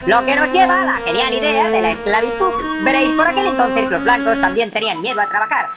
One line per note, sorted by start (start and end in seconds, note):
0.01 0.94 C4
0.94 1.26 A#3
1.26 1.91 A3
1.94 2.59 A#3
2.61 3.26 D#4
3.27 3.92 C4
3.92 4.56 C#4